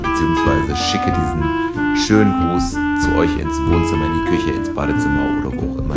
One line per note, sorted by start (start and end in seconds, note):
0.02 0.68 E4
0.68 1.36 B3
1.38 1.72 E4
1.72 2.06 D4
2.08 2.71 C4
2.71 3.39 D4
3.41 4.77 E4
4.77 5.45 D4